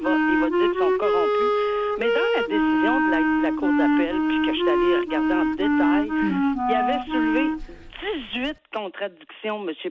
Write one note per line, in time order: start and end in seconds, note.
0.00 0.49 D#4
0.49 0.73 F4
0.73 0.98 F#4
0.98 1.98 G#4
1.99 2.48 A#4
2.48 3.58 D#4
3.58 4.07 D4
4.07 4.56 D#4
4.56 5.05 F4
5.05 5.54 D#4
5.57 6.06 D4
6.06 6.29 D#4
6.29 6.54 C#4
6.54 7.03 B3
7.07 7.56 D#4